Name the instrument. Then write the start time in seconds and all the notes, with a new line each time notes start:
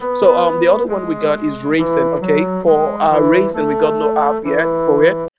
bassoon
0.00 B3
0.88 G#3
1.77 E3
2.20 F#3
2.65 G#3
3.09 E3
3.53 A3
4.43 E3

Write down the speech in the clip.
So um, the other one we got is racing. Okay, for uh, racing, we got no app yet for it,